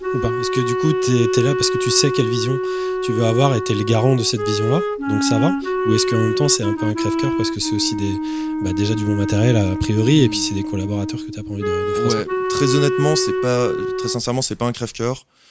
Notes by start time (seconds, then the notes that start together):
0.00 F#4
4.35 G#4
4.98 C#4
5.61 F#4
6.60 E4
6.76 D#4
6.93 E4
7.56 D#4
11.59 G#4
12.26 F#4